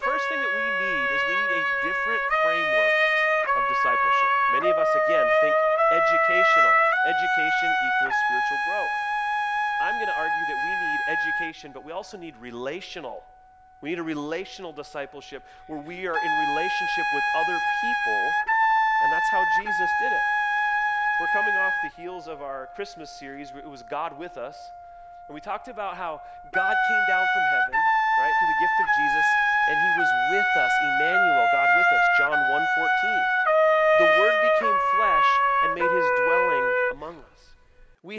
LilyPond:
\new Staff \with { instrumentName = "trumpet" } { \time 4/4 \tempo 4 = 52 cis''2 dis''4 cis''4 | dis''4 e''4 fis''4 gis''4~ | gis''2 fis''2~ | fis''2 gis''2 |
a''4 gis''2 f''4~ | f''2. fis''4 | a''4 gis''4 fis''4 f''4 | fis''4 dis''4 cis''4 b'4 | }